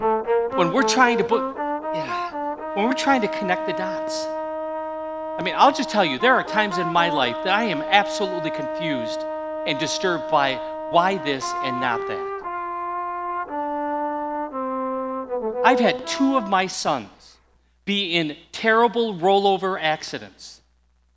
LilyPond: \new Staff \with { instrumentName = "trombone" } { \time 4/4 \tempo 4 = 116 a8 ais8 c'8 a8 ais8 c'8 d'8 dis'8 | f'8 d'8 dis'2.~ | dis'1 | f'8 dis'8 f'8 d'8 dis'2~ |
dis'1~ | dis'2 f'4 g'4 | f'2 d'2 | c'4. b16 a16 b4 e'4 | }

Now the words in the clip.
When we're trying to put, yeah, when we're trying to connect the dots. I mean, I'll just tell you, there are times in my life that I am absolutely confused and disturbed by why this and not that. I've had two of my sons be in terrible rollover accidents